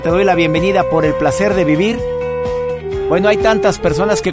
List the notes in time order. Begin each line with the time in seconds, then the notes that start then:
0.00 C5
1.89 B4
2.80 G4
3.78 A4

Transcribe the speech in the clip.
te doy la bienvenida por el placer de vivir. Bueno, hay tantas personas que